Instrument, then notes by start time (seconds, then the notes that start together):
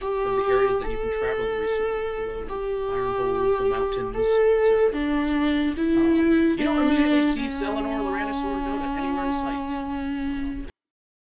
viola
0.01 G4
0.83 A4
2.48 G4
4.14 A4
4.92 D4
5.76 E4
6.58 D4
7.36 C#4